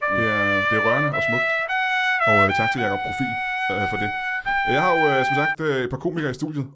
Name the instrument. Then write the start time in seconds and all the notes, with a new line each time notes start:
trumpet
0.01 D5
1.12 E5
1.68 F#5
2.20 E5
2.48 G5
2.77 F#5
4.44 G5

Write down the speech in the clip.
Mm. Det, er, det er rørende og smukt. Og uh, tak til Jacob Profil uh, for det. Jeg har jo uh, som sagt uh, et par komikere i studiet.